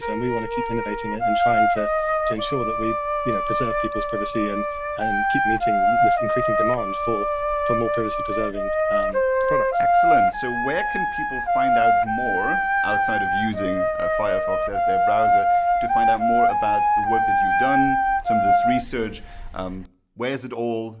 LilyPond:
\new Staff \with { instrumentName = "flute" } { \time 4/4 \tempo 4 = 102 ais'2 f''4 dis''4 | d''1~ | d''8 g''4 f''4 dis''4 d''8~ | d''2~ d''8 dis''4 c''8~ |
c''8 f''4 gis''2 f''8~ | f''8 g''2~ g''8 dis''4~ | dis''4 f''2 g''8 f''8 | gis''4 g''2 f''4 | }